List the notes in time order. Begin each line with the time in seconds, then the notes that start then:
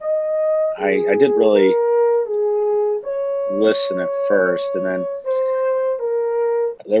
0.00 D#5
0.78 G#4
1.51 A#4
2.26 G#4
3.03 C#5
5.24 C5
5.99 A#4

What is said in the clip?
I I didn't really listen at first. And then there